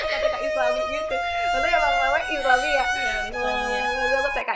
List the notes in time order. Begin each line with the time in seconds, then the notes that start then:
0.00 D#5
1.10 F5
2.19 F#5
3.32 G#5